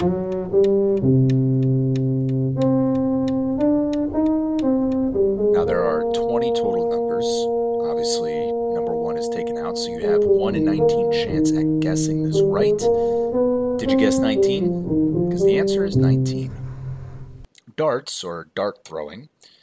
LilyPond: \new Staff \with { instrumentName = "tuba" } { \time 4/4 \tempo 4 = 117 fis4 g4 c2~ | c4 c'2 d'4 | dis'4 c'4 g8 gis8 ais4~ | ais1~ |
ais2.~ ais8 gis8 | g8 dis8 ais4 dis2 | g8 gis8 ais4 b4 c'4 | g8 f8 dis8 f8 g4 c4 | }